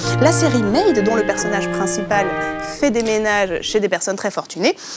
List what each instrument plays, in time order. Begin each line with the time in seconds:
0.00 double bass A#2, viola D4, oboe F4, clarinet A#4
0.70 double bass G#3, viola D#4, oboe G#4, clarinet C5
1.03 double bass G3
1.41 double bass F3, viola F4, clarinet D5
2.07 double bass D#3, viola D#4, oboe G4, clarinet D#5